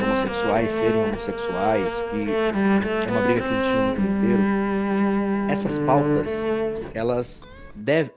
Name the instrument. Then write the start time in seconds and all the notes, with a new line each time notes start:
cello
0.00 C4
0.27 A#3
0.57 A3
1.13 A#3
2.26 A3
2.53 G3
2.83 A3
3.08 B3
3.39 C4
3.97 G3
5.68 D3
6.24 A3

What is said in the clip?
homossexuais serem homossexuais, que é uma briga que existe no mundo inteiro. Essas pautas, elas, deve,